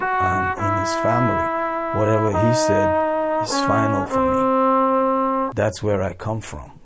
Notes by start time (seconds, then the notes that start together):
0.00 F#4
0.57 E4
2.32 D#4
3.50 C#4
4.09 C4